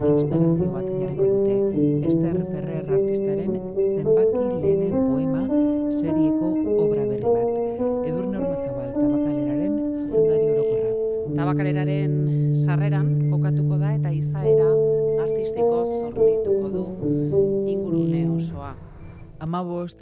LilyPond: \new Staff \with { instrumentName = "tuba" } { \time 4/4 \tempo 4 = 104 d8 e8 fis4 g4 d8 e8 | fis4 g4 fis8 g8 a8 b8 | g8 c'4 d'4 dis'4 gis8~ | gis8 ais4 b4 cis'4 d'8~ |
d'4. a2 d8~ | d1~ | d4 a2 ais4 | a8 g8 fis8 d8 g4 e4 | }